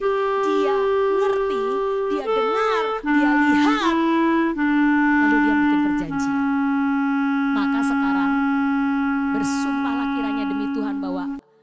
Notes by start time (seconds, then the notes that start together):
0.00 G4
2.24 A4
3.03 D4
3.79 E4
4.54 D4
6.06 C#4